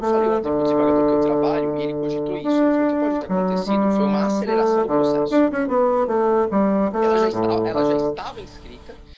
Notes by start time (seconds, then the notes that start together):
0.00 A3
0.43 D3
2.42 D4
3.28 F#3
3.65 G3
4.45 A3
4.87 D3
5.30 D4
5.51 C#4
5.68 B3
6.07 A3
6.51 G3
6.92 A3
7.31 A2
7.72 D3